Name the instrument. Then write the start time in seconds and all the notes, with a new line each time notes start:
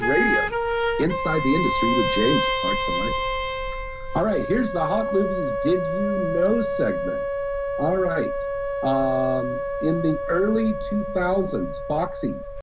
oboe
0.00 G#4
0.51 A#4
1.09 C5
4.22 C#5